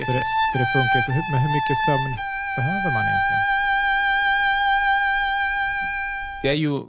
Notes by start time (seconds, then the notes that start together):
0.00 A5
0.54 G5
1.09 A5
2.17 G5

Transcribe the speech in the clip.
yes, så, yes. Det, så det funkar. Så hur, men hur mycket sömn behöver man egentligen? Det är ju,